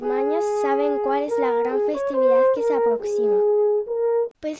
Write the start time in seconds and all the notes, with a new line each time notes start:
0.01 G#4
1.28 A#4
1.70 G#4
1.93 C#5
2.13 C5
2.56 A#4
3.00 G#4
3.86 A#4